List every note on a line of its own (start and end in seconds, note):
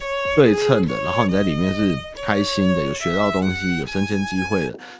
0.00 0.41 C#5
0.41 0.84 G#4
0.87 1.28 C#5
1.28 2.14 D#5
2.15 3.00 C#5
3.00 3.42 E5
3.42 3.85 F#5
3.86 4.69 G#5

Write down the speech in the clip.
对称的，然后你在里面是开心的，有学到东西，有升迁机会的，